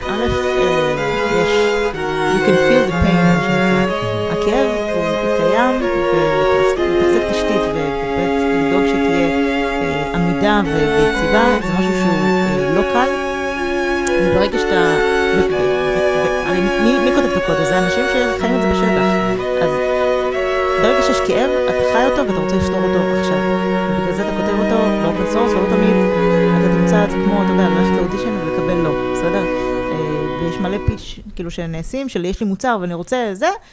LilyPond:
<<
  \new Staff \with { instrumentName = "violin" } { \time 4/4 \tempo 4 = 62 dis''4 f''4 fis''4 f''4 | dis''2 cis''4 dis''4 | f''2. fis''4 | a''4 gis''2 fis''4 |
gis''2 fis''4 e''4 | dis''4 e''4 dis''4 cis''4~ | cis''4 dis''4 b'2 | ais'4 b'2. | }
  \new Staff \with { instrumentName = "violin" } { \time 4/4 b'2 ais'8 c''8 cis''4~ | cis''4 c''4 ais'4 gis'4~ | gis'2. a'8 b'8 | cis''2~ cis''8 b'8 a'4 |
d''4 cis''2 ais'4 | b'4 cis''4 b'4 ais'4~ | ais'2 gis'2 | fis'1 | }
  \new Staff \with { instrumentName = "viola" } { \time 4/4 fis'4 gis'4 fis'4 gis'4~ | gis'2 f'8 fis'8 f'8 dis'8 | cis'1 | fis'2 f'4 fis'4~ |
fis'4 f'4 fis'2~ | fis'1~ | fis'4 dis'2 cis'4~ | cis'4 dis'2. | }
  \new Staff \with { instrumentName = "cello" } { \time 4/4 b4 gis4 dis4 f8 fis8 | gis2 ais4 c'4 | cis'2. a8 gis8 | fis4 cis'2 d'8 cis'8 |
b4 cis'4 ais4 fis4 | b4 ais4 b4 fis4~ | fis4 g4 gis8 fis8 f4 | fis4 b,2. | }
>>